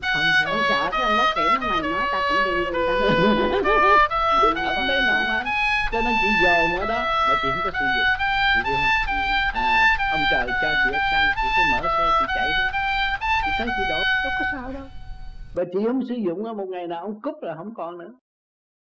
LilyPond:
\new Staff \with { instrumentName = "oboe" } { \time 4/4 \tempo 4 = 132 fis''4 cis''4 dis''4 e''8 dis''8 | cis''2 b'2 | d''4 e''4 fis''2 | gis''4 a''2 e''4~ |
e''4 fis''4 g''4 a''4 | g''4 a''4 g''4 fis''4 | g''4 a''4 e''4 fis''4 | g''4 a''8 g''8 fis''2 | }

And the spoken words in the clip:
Không sao. Con sợ cái ông bác sĩ nó mày nói ta cũng điên luôn ta ông con đấy cho nên chị dồn ở đó mà chị không có sử dụng. Chị hiểu không? Dạ. à ông trời cho chị xăng chị cứ mở xe chị chạy đi. Chị tới chị đổ. Đâu có sao đâu. Và chị không sử dụng á, một ngày nào ông cúp là không còn nữa.